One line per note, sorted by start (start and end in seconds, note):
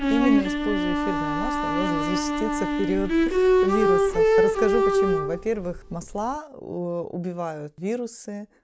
0.00 0.41 C#4
0.44 3.09 D4
3.09 3.30 E4
3.31 3.69 F#4
3.69 4.10 G4
4.14 4.54 A4
4.54 5.36 G4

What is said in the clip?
Именно используя эфирное масло можно защититься в период вирусов. Расскажу почему. Во-первых, масла э, убивают вирусы